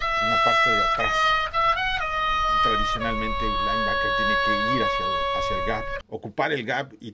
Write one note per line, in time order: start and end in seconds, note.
0.00 0.98 E5
0.98 1.48 D#5
1.53 1.75 E5
1.75 2.00 F#5
2.00 2.99 D#5
2.99 5.99 C#5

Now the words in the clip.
en la parte de atrás. Tradicionalmente el linebacker tiene que ir hacia el, hacia el gap, ocupar el gap y